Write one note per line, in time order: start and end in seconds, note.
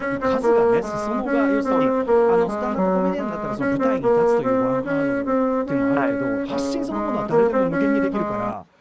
0.00 0.19 C#4
0.20 0.41 C4
0.41 0.81 A#3
0.81 1.22 G#3
1.24 1.64 C#4
1.64 2.05 C4
2.06 2.46 A#3
2.46 2.76 G#3
2.76 3.17 F#3
3.17 3.58 G#3
3.58 3.78 C#4
3.78 3.98 C4
4.02 4.42 A#3
4.42 4.83 C4
4.84 5.25 C#4
5.25 5.65 C4
5.65 6.47 C#4
6.48 6.89 C#3
6.90 7.29 G#3
7.29 7.50 A#3
7.51 7.70 C4
7.70 8.11 C#4
8.12 8.53 G#3